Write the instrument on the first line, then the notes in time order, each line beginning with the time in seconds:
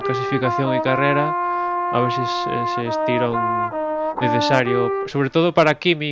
trombone
0.00 G4
0.43 F4
0.65 D#4
0.85 F4
2.85 D#4
3.32 F4
3.71 D#4
4.20 D4
4.65 G4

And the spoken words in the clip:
clasificación y carrera, a ver si es ese estirón necesario, sobre todo para Kimi